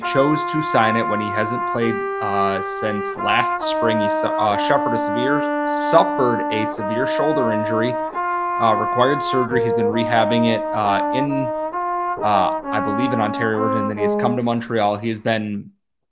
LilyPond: \new Staff \with { instrumentName = "trombone" } { \time 4/4 \tempo 4 = 133 f'1 | g'2. f'4 | dis'2 d'2~ | d'2. dis'4~ |
dis'2 f'2~ | f'4 ais4 dis'2 | d'4 dis'4 f'4 dis'4 | cis'2 c'4 gis4 | }